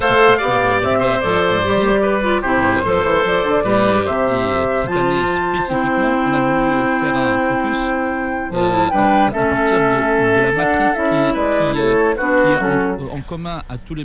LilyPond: <<
  \new Staff \with { instrumentName = "flute" } { \time 4/4 \tempo 4 = 148 f''2 e''4 d''4~ | d''2 c''2 | d''2 e''2 | a''2 g''2~ |
g''1~ | g''4 a''4 g''4 e''4~ | e''2 fis''4 e''4 | d''4 cis''4 b'4 a'4 | }
  \new Staff \with { instrumentName = "oboe" } { \time 4/4 c''4 d''4. c''4.~ | c''4 b'4 g'4 c''4~ | c''4 b'4 c''2~ | c''1~ |
c''1~ | c''2 b'4 a'4~ | a'1 | b'4 a'4 fis'2 | }
  \new Staff \with { instrumentName = "clarinet" } { \time 4/4 a'4 g'2 a'4 | g'4. f'8 e'4 a'4~ | a'4 g'2. | f'2 e'2~ |
e'1~ | e'4 f'8 e'8 d'4 cis'4~ | cis'2 d'4 e'4~ | e'2 d'4 cis'4 | }
  \new Staff \with { instrumentName = "bassoon" } { \time 4/4 a4 b4 c'4 f4 | g2 c4 f8 e8 | f8 d8 g4 c2 | f2 c'2~ |
c'1~ | c'4 f4 g4 a4~ | a2 d'4 cis'4 | gis4 a4 b4 fis4 | }
>>